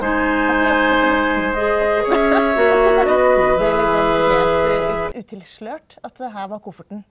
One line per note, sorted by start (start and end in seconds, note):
0.00 2.03 G#3
0.00 1.54 D#4
0.00 2.03 C5
0.00 1.53 G#5
1.53 2.55 G#4
1.53 2.04 D#5
2.03 2.56 C#4
2.03 3.05 C#5
2.03 3.06 E5
2.55 3.06 A#3
2.55 3.56 F#4
3.06 3.56 B3
3.06 5.12 B4
3.06 3.56 D#5
3.56 5.09 E3
3.56 5.10 G#4
3.56 5.09 E5